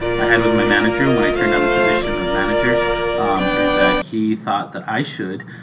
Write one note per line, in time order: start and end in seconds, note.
0.00 0.66 A#2
0.00 3.37 F4
0.00 1.36 A#4
0.00 1.02 D5
0.68 1.34 A#3
1.03 1.35 D#5
1.34 2.01 A3
1.34 2.03 C5
1.34 2.01 F5
2.01 3.36 A#3
2.01 3.38 A#4
2.01 3.36 D5
3.36 4.02 B3
3.36 4.02 D4
3.36 4.02 D5
3.36 4.02 G5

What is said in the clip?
I had with my manager when I turned down the position of manager. Um, is that he thought that I should